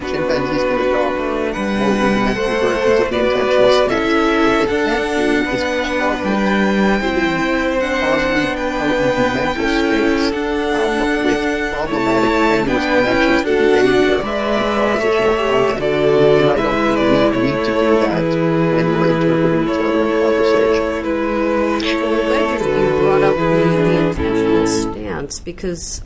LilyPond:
<<
  \new Staff \with { instrumentName = "violin" } { \time 4/4 \tempo 4 = 77 b'2 fis''2 | d''4 e''4 fis''2 | g''2 fis''4 g''4~ | g''4~ g''16 fis''2 a''8.~ |
a''16 g''4 fis''4 e''4.~ e''16~ | e''16 d''4 e''8 d''8 cis''4 b'8.~ | b'4~ b'16 cis''4.~ cis''16 b'4 | cis''4 b'2 a'4 | }
  \new Staff \with { instrumentName = "violin" } { \time 4/4 fis'2 b'4 c''4 | b'4 a'2 b'4~ | b'4 c''2 b'4~ | b'16 a'2. cis''8.~ |
cis''16 b'4 a'8 d''4. cis''8.~ | cis''16 a'4 b'4 e'4.~ e'16~ | e'1 | a'2 gis'4 e'4 | }
  \new Staff \with { instrumentName = "viola" } { \time 4/4 d'2. a'4 | fis'4 e'4 d'2~ | d'4 e'4 d'2~ | d'16 e'4 d'2 e'8.~ |
e'16 d'8 e'8 fis'4 b'4 a'8 g'16~ | g'16 fis'4 e'4. a'8 gis'8.~ | gis'4~ gis'16 a'4.~ a'16 e'4~ | e'4 fis'4 e'8 d'8 cis'4 | }
  \new Staff \with { instrumentName = "cello" } { \time 4/4 b4. a8 g4 a4 | b4 cis'4 d'4 b4 | g4 c'4.~ c'16 b4~ b16~ | b16 cis'4 d'2 a8.~ |
a16 b8 cis'8 d'4 gis4 a8.~ | a16 d4 gis4 a4 e8.~ | e4~ e16 a4.~ a16 gis4 | a4 d4 e4 a,4 | }
>>